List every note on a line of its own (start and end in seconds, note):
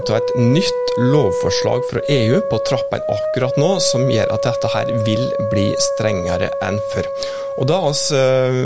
0.00 1.94 B4
1.94 2.91 C#5
2.95 3.41 D#5
3.41 8.25 C#5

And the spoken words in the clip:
av et nytt lovforslag fra EU på trappen akkurat nå, som gjør at dette her vil bli strengere enn før. Og Da er vi eh,